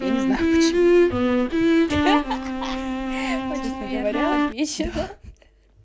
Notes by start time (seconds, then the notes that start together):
0.00 C4
0.38 E4
0.73 F4
1.10 B3
1.52 E4
1.89 D4
2.23 C4
4.12 D4